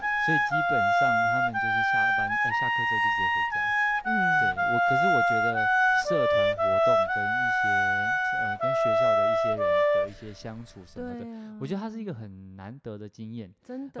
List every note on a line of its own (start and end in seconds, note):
0.00 0.50 G#5
0.50 1.51 F5
1.52 2.28 G5
2.28 2.50 G#5
2.50 3.50 A#5
3.50 4.01 G#5
4.04 4.54 F#5
4.55 5.53 F5
5.53 6.04 F#5
6.04 6.55 D5
6.57 7.06 E5
7.06 8.57 F#5
8.59 9.57 E5
9.57 10.07 D5